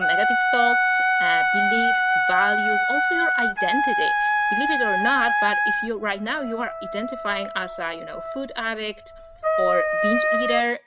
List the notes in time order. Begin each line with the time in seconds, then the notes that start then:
0.00 F#5
3.55 G#5
5.90 E5
9.43 D#5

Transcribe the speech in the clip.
negative thoughts, uh, beliefs, values, also your identity. Believe it or not, but if you right now you are identifying as a you know food addict or binge eater,